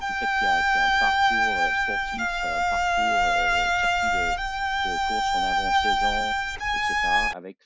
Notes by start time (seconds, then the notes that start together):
0.00 G5
2.18 F5
4.37 G5
6.60 G#5